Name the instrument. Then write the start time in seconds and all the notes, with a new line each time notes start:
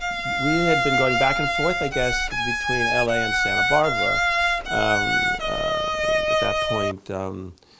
violin
0.00 F5
1.91 F#5
2.30 G#5
3.08 F#5
3.83 F5
4.65 F#5
5.39 D#5